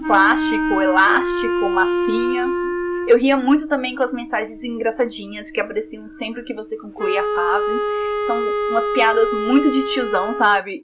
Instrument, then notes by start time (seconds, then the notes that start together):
clarinet
0.00 D#4
1.04 F4
3.11 D#4
6.98 G#4